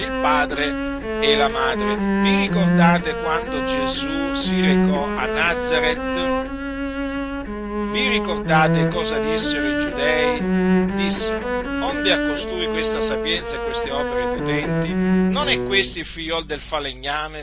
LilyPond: \new Staff \with { instrumentName = "cello" } { \time 4/4 \tempo 4 = 121 c'4 cis'4 a4 ais8 gis8 | g4 f4 ais4 c'4 | cis'4 fis4 gis8 a8 b4 | c'4 cis'2 gis4~ |
gis4 e4 a4 d'4 | b4 fis4 g8 a8 b8 cis'8 | d'4 a2 ais4 | b4 d8 e8 fis4 b,4 | }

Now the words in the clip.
il padre e la madre. Vi ricordate quando Gesù si recò a Nazareth? Vi ricordate cosa dissero i giudei? Dissero, onde a costui questa sapienza e queste opere potenti? Non è questo il figliol del falegname?